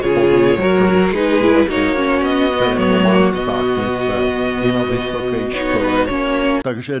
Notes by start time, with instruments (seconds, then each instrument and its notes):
0.00 cello C#3, viola F4, violin G#4 C#5
0.56 cello F#3, viola F#4, violin A#4
1.10 cello G#3, viola D#4, violin G#4 B4
1.41 viola E4
1.67 cello A#3, viola D#4, violin F#4 C#5
1.95 viola C#4
2.21 cello B3, violin D#5
2.51 viola B3
2.76 cello F#3, violin C#5
3.06 viola A#3
3.33 cello B2, viola B3, violin D#5
5.52 cello B3, viola D#4, violin C#5
5.83 violin B4
6.05 cello A#3, viola C#4, violin C#5